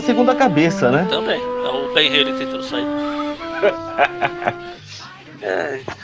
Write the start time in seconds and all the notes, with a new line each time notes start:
0.00 D4
0.65 G3
0.99 A3
1.32 B3
2.02 C4
2.69 D4
3.37 E4
4.05 F4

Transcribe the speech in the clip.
segunda cabeça, né? Também. É o Ben Haley tentando sair. Aí